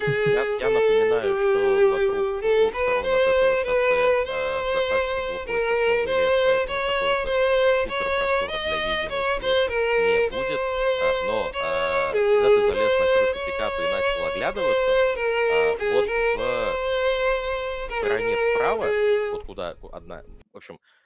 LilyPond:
\new Staff \with { instrumentName = "violin" } { \time 4/4 \tempo 4 = 99 gis'4 a'4 g'2 | a'8 b'8 c''4 b'4 c''4~ | c''4 ais'4 c''4 cis''4 | c''4 cis''4 dis''4 cis''8 c''8 |
ais'4 c''2 cis''4 | gis'4 c''4 cis''2 | c''4 ais'4 gis'8 ais'8 c''4~ | c''4. ais'16 gis'16 ais'4 gis'4 | }